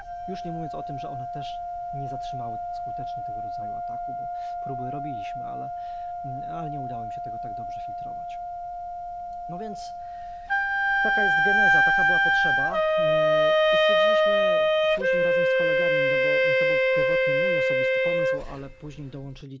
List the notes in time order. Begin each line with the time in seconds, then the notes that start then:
0.00 F5
10.48 G5
12.71 D#5
15.00 C5